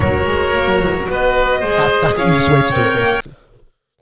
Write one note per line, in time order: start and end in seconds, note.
0.00 0.26 F#3
0.00 1.63 F#4
0.00 1.09 A#4
0.00 1.08 C#5
0.26 0.53 G#3
0.53 0.80 A#3
0.81 1.08 F#3
1.08 1.62 B3
1.08 1.60 B4
1.08 2.16 D#5
1.60 2.16 G#3
1.60 2.72 G#4
1.60 2.14 C5
2.16 2.70 C#4
2.16 3.20 C#5
2.16 2.70 F5
2.70 2.97 C4
2.70 3.20 A#4
2.70 3.20 G5
2.97 3.20 A#3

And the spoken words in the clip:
Mm-hmm. Mm. That's that's the easiest way to do it, basically.